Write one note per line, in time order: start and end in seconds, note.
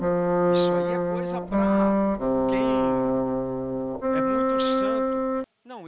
0.00 1.45 F3
1.51 2.18 G3
2.18 3.98 C3
4.00 5.44 C4